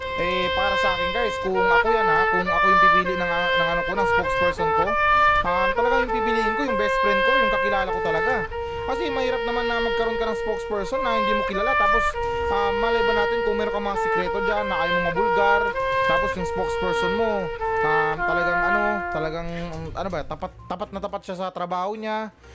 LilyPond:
\new Staff \with { instrumentName = "oboe" } { \time 4/4 \tempo 4 = 99 c''2~ c''8 ais'8 a'4 | d''4 c''4. ais'8 c''8 a'8 | d''4 c''8 ais'8 a'4 c''4~ | c''4 a'4 ais'2~ |
ais'2 c''4 d''4 | ais'2. a'8 ais'8 | c''4 ais'4 c''4 ais'4~ | ais'4 a'4 f'2 | }